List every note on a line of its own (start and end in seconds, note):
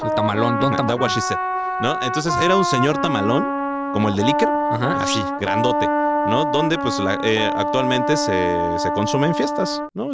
0.00 0.32 D#4
0.32 0.96 C#4
0.96 2.24 F#4
2.27 2.89 F4
2.89 4.17 C#4
4.17 4.79 D4
4.79 5.43 C#4
5.45 6.72 D4
6.72 7.36 C#4
7.37 9.89 D4